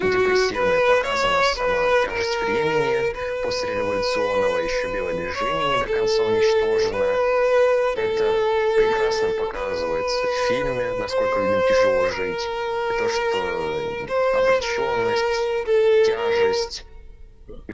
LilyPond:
\new Staff \with { instrumentName = "violin" } { \time 4/4 \tempo 4 = 115 fis'4 b'4 cis''4 b'4 | ais'2 b'2~ | b'2~ b'16 cis''4 a'8.~ | a'4~ a'16 b'2 a'8.~ |
a'2~ a'16 b'4.~ b'16~ | b'4~ b'16 c''2 ais'8.~ | ais'2. c''4 | ais'2 a'4 ais'4 | }